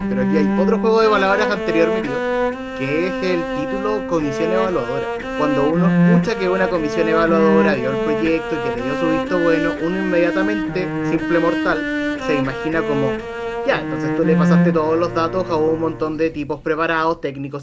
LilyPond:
\new Staff \with { instrumentName = "cello" } { \time 4/4 \tempo 4 = 118 g2 c'8 b8 a4 | b4 c'2.~ | c'16 a4 ais4 c'4 f8.~ | f16 ais4 a4 g4 a8.~ |
a16 ais4 c'4 d'4 dis'8.~ | dis'4 dis4 dis'4 d'4 | c'8 ais8 a4 ais4 dis4 | f4 ais,2. | }